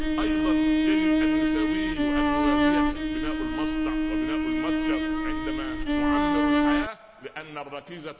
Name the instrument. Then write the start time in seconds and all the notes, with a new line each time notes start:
viola
0.00 D#4
1.95 D4
2.95 D#4
5.86 D4